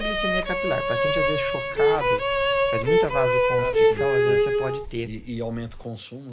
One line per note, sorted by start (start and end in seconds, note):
0.00 0.44 D#5
0.44 1.76 C#5
1.76 1.98 A4
1.99 2.18 B4
2.18 2.84 C#5
2.85 3.07 A4
3.09 3.73 B4
3.73 3.95 A4
3.96 4.84 G#4